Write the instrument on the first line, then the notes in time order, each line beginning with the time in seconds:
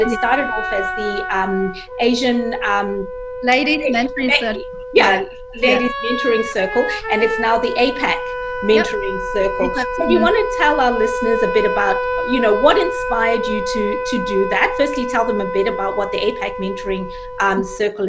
oboe
0.00 F#4
1.87 B4
5.61 C#5
6.57 G#4
7.02 A4
7.49 B4